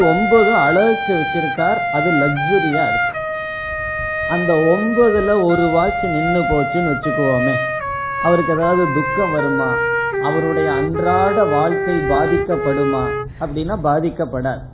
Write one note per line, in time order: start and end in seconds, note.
0.00 0.78 F5
0.78 1.56 G5
1.57 2.35 F5
2.36 2.72 G5
2.72 3.11 F5
3.13 5.47 D#5
5.48 7.02 F5
7.02 7.80 D#5
7.80 8.57 C#5
8.61 9.38 C5
9.38 10.12 A#4
10.12 10.90 G4
10.93 11.69 G#4
11.69 12.47 G4
12.50 13.28 G#4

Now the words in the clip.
ஒன்பதும் அழகுக்கு வச்சிருக்கார் அது லக்ஸுரியா இருக்கு. அந்த ஒன்பதுல ஒரு வாட்ச் நின்னு போச்சுன்னு வச்சுக்குவோமே. அவருக்கு ஏதாவது துக்கம் வருமா? அவருடைய அன்றாட வாழ்க்கை பாதிக்கப்படுமா? அப்படின்னா பாதிக்கப்படாது.